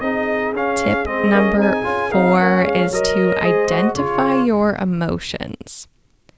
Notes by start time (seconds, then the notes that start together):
0.00 C4 D#4 G#4 D#5
0.52 C#4 F5
1.04 G#3 C4 D#5
1.32 A#3 C#4
1.56 C4 D#4 G#5
1.83 C#4 F4
2.11 C4 D#4 F5
2.37 A#3 C#4 C#5 F#5
2.61 G#3 F5
2.90 F#3 A#4 D#5
3.41 G#3 G#4 C5
3.70 F#4
3.94 C#3 F4 G#4 C#5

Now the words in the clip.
Tip number four is to identify your emotions.